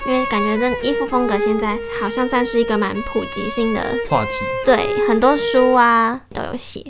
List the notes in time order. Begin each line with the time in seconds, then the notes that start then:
0.00 C#5
0.55 B4
0.81 A#4
1.08 G#4
1.69 A#4
2.95 C#5
3.80 A#4
4.09 C5
4.64 G#4
5.22 A#4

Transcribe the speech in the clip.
因为感觉这衣服风格现在好像算是一个蛮普及性的，话题对，很多书啊都有写。